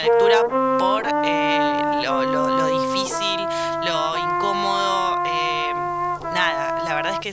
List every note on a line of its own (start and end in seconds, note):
0.02 0.49 A#3
0.49 1.01 C4
1.04 2.05 D4
2.05 3.09 C4
3.11 4.13 E4
4.13 6.20 F4
6.23 7.23 E4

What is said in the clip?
lectura por eh, lo, lo- lo difícil, lo incómodo. eh, Nada, la verdad es que